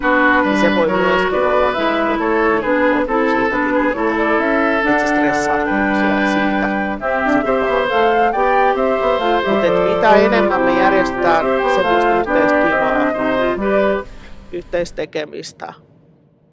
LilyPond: <<
  \new Staff \with { instrumentName = "flute" } { \time 4/4 \tempo 4 = 137 b'2 cis''4 d''4 | e''4 cis''4 b'4 a'4 | b'4 cis''8 d''8 e''4 fis''4~ | fis''4 g''2. |
e''2 f''4 g''4 | e''4 f''8 e''8 d''2 | c''4. d''8 e''8 g''8 f''4 | d''4 dis''2 d''4 | }
  \new Staff \with { instrumentName = "oboe" } { \time 4/4 fis'4 b'4 ais'4 b'4~ | b'4 a'4 gis'4 a'4~ | a'8 gis'8 a'2.~ | a'4 b'2. |
g'4 c''2 d''4 | c''2. b'4 | g'2 c''2 | g'2 c''4 b'4 | }
  \new Staff \with { instrumentName = "clarinet" } { \time 4/4 d'2 fis'2 | e'2 d'4 e'4 | d'4 e'2 d'4~ | d'1 |
c'4 g'4 a'4 g'4~ | g'4 f'8 g'8 a'4 g'8 f'8 | e'4. f'8 g'4 f'4 | d'4 c'8 d'8 dis'8 f'8 g'4 | }
  \new Staff \with { instrumentName = "bassoon" } { \time 4/4 b4 g4 fis4 b4 | gis4 a4 b4 c'4 | b4 a4 cis'4 d'4 | d4 g2. |
c'8 d'8 c'8 b8 a4 b4 | c'8 b8 a8 g8 f4 g4 | c2 c'8 b8 a4 | b4 c'4 c4 g4 | }
>>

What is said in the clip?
Niin se voi myöskin olla niin kuin, niin kuin otto siltä tililtä, että se stressaantuu siitä silloin paha mieli. Mutta mitä enemmän me järjestetään semmoista yhteistä kivaa, yhteistekemistä,